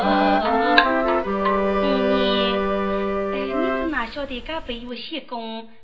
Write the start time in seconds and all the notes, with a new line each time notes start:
0.00 G3 D4 B4 G5
0.41 A3 C4 A4 F5
0.61 B3 D4
0.82 C4 E4 G4 E5
1.02 F4 A4
1.22 G3 G4 B4 D5
3.47 C4 C5 E5